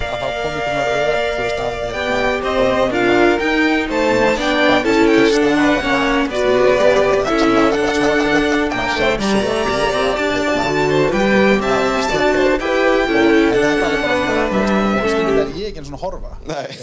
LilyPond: <<
  \new Staff \with { instrumentName = "violin" } { \time 4/4 \tempo 4 = 124 f''1 | g''4 dis''4 f''4 g''4 | a''4 g''4 a''8 g''8 fis''4~ | fis''4 d''2 e''4 |
fis''2 g''4 ais''4~ | ais''4 a''2 g''4 | a''2 g''2 | fis''2 e''2 | }
  \new Staff \with { instrumentName = "violin" } { \time 4/4 d''1~ | d''4 c''4 ais'2 | c''4 d''4 a'4. b'8 | cis''4 b'2 a'4~ |
a'2 ais'8 c''8 d''4~ | d''2~ d''8 c''8 b'4 | e''4 d''8 c''8 b'4 a'4~ | a'4 b'2 a'8 g'8 | }
  \new Staff \with { instrumentName = "viola" } { \time 4/4 ais'1 | g'2 f'4 dis'4~ | dis'4 d'4 e'4 d'4 | cis'4 fis'4 g'4 e'4 |
d'2. g'4~ | g'2 fis'4 g'4~ | g'4 fis'4 g'4 e'4 | d'2. cis'4 | }
  \new Staff \with { instrumentName = "cello" } { \time 4/4 ais1 | b4 c'4 d'4 dis'4 | a4 b4 cis'4 d'4 | ais4 b2 cis'4 |
d'2 ais8 a8 g8 a8 | ais8 c'8 d'4 d4 g4 | c'4 d'4 e'4 cis'4 | d'8 cis'8 b8 a8 g4 a4 | }
>>